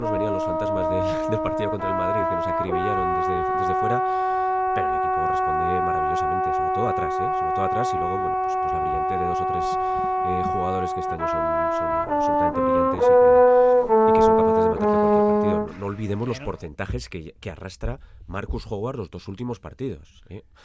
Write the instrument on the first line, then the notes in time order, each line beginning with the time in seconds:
trombone
0.00 D#4
1.78 E4
2.70 F#4
11.19 E4
12.08 D4
12.52 C4
12.99 B3
13.86 A3
14.78 G#3